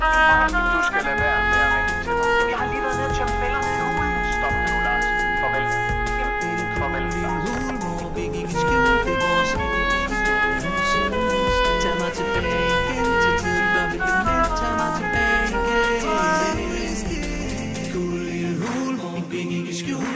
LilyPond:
\new Staff \with { instrumentName = "oboe" } { \time 4/4 \tempo 4 = 116 dis'4 f'8. g'16 gis'2 | ais'4 gis'2.~ | gis'1~ | gis'1~ |
gis'8 ais'4 c''4 cis''4 gis'8~ | gis'8 cis''4 b'2 ais'8 | b'4 ais'4 gis'4 fis'8 e'8 | dis'4 gis'4 ais'4 dis'4 | }